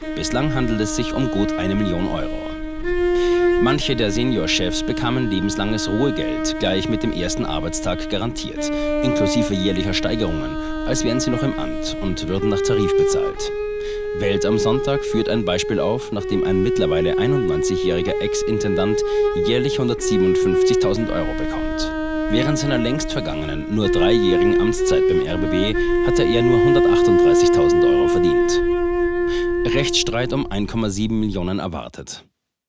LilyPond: \new Staff \with { instrumentName = "viola" } { \time 4/4 \tempo 4 = 63 dis'2. f'4 | dis'1~ | dis'4 d'4 dis'2~ | dis'4 g'4 gis'2~ |
gis'4 fis'2 gis'4~ | gis'4 fis'4 dis'2~ | dis'4 f'4 fis'8 dis'8 f'4~ | f'1 | }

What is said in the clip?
Bislang handelt es sich um gut eine Million Euro. Manche der Seniorchefs bekamen lebenslanges Ruhegeld, gleich mit dem ersten Arbeitstag garantiert, inklusive jährlicher Steigerungen, als wären sie noch im Amt und würden nach Tarif bezahlt. Welt am Sonntag führt ein Beispiel auf, nachdem ein mittlerweile 91-jähriger Ex-Intendant jährlich 157.000 Euro bekommt. Während seiner längst vergangenen, nur dreijährigen Amtszeit beim RBB hatte er nur 138.000 Euro verdient. Rechtsstreit um 1,7 Millionen erwartet.